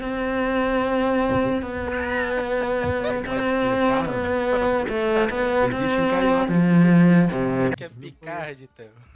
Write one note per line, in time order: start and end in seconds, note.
0.00 1.61 C4
1.61 3.24 B3
3.25 4.04 C4
4.04 4.85 B3
4.88 5.29 A3
5.30 5.70 B3
5.71 6.48 C4
6.48 7.29 F3
7.31 7.71 C3